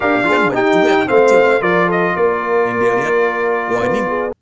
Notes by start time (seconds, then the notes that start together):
0.00 D4 G4 A#4 F5
0.24 F4 G#4
0.53 D#4 G4 G5
1.06 A3 C4 C5 F5
1.60 F3 F4 A#4 D5
1.86 A4 D#5
2.16 A#3 A#4 D5
3.80 B3
4.07 G#4